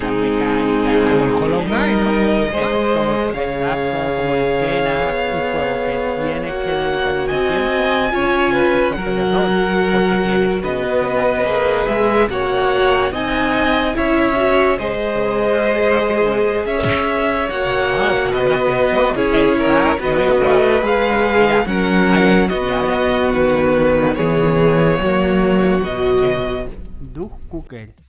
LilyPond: <<
  \new Staff \with { instrumentName = "violin" } { \time 4/4 \tempo 4 = 72 gis'2 dis''2 | f''2.~ f''8. fis''16~ | fis''8. gis''2 fis''4~ fis''16~ | fis''8. dis''4. e''8 fis''4 gis''16~ |
gis''8. e''4 dis''2~ dis''16 | e''4 fis''4 dis''4 cis''4 | dis''4 f''4 fis''4 dis''4 | b'4 cis''2 dis''4 | }
  \new Staff \with { instrumentName = "violin" } { \time 4/4 dis'2 ais'4 c''4 | cis''1~ | cis''8. dis''4 cis''8 b'8 ais'4~ ais'16~ | ais'8. b'2 cis''4 dis''16~ |
dis''8. cis''4 c''2~ c''16 | cis''2 b'4 gis'8 ais'8 | b'2 ais'4 fis'4~ | fis'4 gis'4 fis'2 | }
  \new Staff \with { instrumentName = "viola" } { \time 4/4 c'2 dis'4 gis'4~ | gis'2.~ gis'8. fis'16~ | fis'4.~ fis'16 f'4 fis'4~ fis'16~ | fis'4.~ fis'16 gis'4 fis'4 dis'16~ |
dis'8. e'8 fis'8 gis'2~ gis'16~ | gis'4 fis'2 e'4 | fis'4 gis'4 cis'4 b4~ | b2 ais4 fis4 | }
  \new Staff \with { instrumentName = "cello" } { \time 4/4 gis2 g4 gis4 | cis2 b4.~ b16 ais16~ | ais8. c'4 cis'4 fis4~ fis16~ | fis8. b4 ais8 gis8 ais4 c'16~ |
c'8. cis'4 gis2~ gis16 | cis'4 ais4 b4 cis'4 | b8 a8 gis4 fis4 b4 | dis4 e4 fis4 b,4 | }
>>